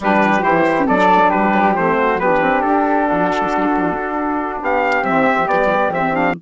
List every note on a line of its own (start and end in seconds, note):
0.00 0.42 G3
0.00 0.41 D4
0.00 0.86 G4
0.00 0.43 B4
0.41 0.87 E3
0.41 0.85 E4
0.41 0.87 C5
0.86 1.32 F#3
0.86 1.75 D4
0.86 1.29 A4
0.86 1.31 D5
1.29 1.76 G3
1.29 1.95 G4
1.29 1.74 B4
1.75 2.19 A3
1.75 2.19 C4
1.75 2.19 C5
1.97 2.19 F#4
2.19 2.41 B3
2.19 5.04 D4
2.19 3.07 G4
2.19 2.61 B4
2.41 2.63 C4
2.61 4.61 D4
2.61 4.58 A4
3.07 4.60 F#4
4.61 5.01 B3
4.61 6.34 G4
4.61 5.04 F5
5.01 5.45 C4
5.01 5.48 C4
5.01 5.48 E5
5.46 5.92 G3
5.46 5.90 B3
5.46 5.91 D5
5.92 6.34 C4
5.92 6.12 C4
5.92 6.15 E5
6.12 6.34 D4
6.12 6.34 F5